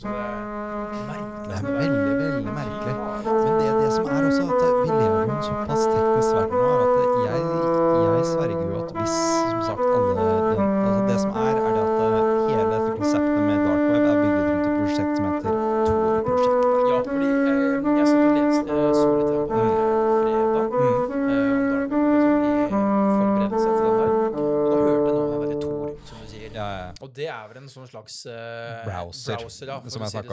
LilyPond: \new Staff \with { instrumentName = "bassoon" } { \time 4/4 \tempo 4 = 74 gis2 cis'4 gis4 | a4 cis'8 b8 a8 gis8 a4 | b4 e2 e'4 | b8 a8 g4 a2 |
d'2. a4 | b4 cis'4 d'4 d4 | a4. b8 cis'4 d'4 | g4 a4 d2 | }